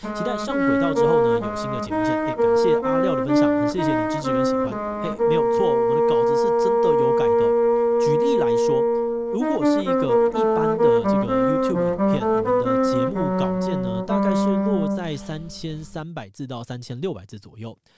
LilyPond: \new Staff \with { instrumentName = "bassoon" } { \time 4/4 \tempo 4 = 128 gis4 cis'4 ais4 gis4 | dis'4 ais4 c'4 d'4 | dis'4 c'4 gis4 ais4~ | ais1~ |
ais1 | dis'8 d'8 c'8 ais8 a4 ais8 g8 | c'4 f8 g8 a8 b8 c'4 | fis2 g2 | }